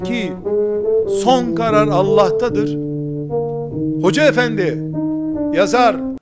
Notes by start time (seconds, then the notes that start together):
0.00 F#3
0.44 G#3
0.83 A3
1.04 G3
1.25 F3
1.44 E3
1.68 D3
2.05 A3
2.49 D3
3.29 A#3
3.72 D#3
4.93 D#4
5.34 D4
5.74 C4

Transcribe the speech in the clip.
ki son karar Allah'tadır, hoca efendi, yazar,